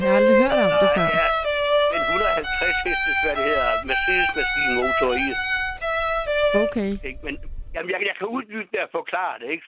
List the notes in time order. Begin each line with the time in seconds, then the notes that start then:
0.00 C5
0.49 D5
0.96 E5
1.44 D5
1.92 E5
2.43 F#5
2.85 G5
3.35 E5
3.88 G5
4.34 F#5
4.81 E5
5.09 F#5
5.18 G5
5.29 F#5
5.81 E5
6.26 D5